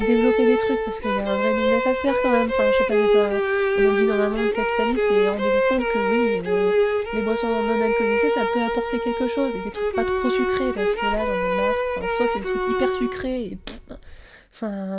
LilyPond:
\new Staff \with { instrumentName = "violin" } { \time 4/4 \tempo 4 = 145 a'2~ a'8 b'8 c''4~ | c''4 b'4 c''4 gis'4 | g'2~ g'8 gis'8 ais'4 | gis'4 c''4 ais'4. gis'8~ |
gis'4 ais'2.~ | ais'2.~ ais'8 gis'8 | fis'2 gis'8 ais'8 b'4~ | b'4 ais'4 fis'2 | }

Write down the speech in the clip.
développer des trucs parce qu'il y a un vrai business à se faire quand même, enfin je sais pas, j'ai pas, on vit dans un monde capitaliste et rendez-vous compte que oui, euh, les boissons non alcoolisées ça peut apporter quelque chose. Et des trucs pas trop sucrés parce que là j'en ai marre, enfin soit c'est des trucs hyper sucrés et enfin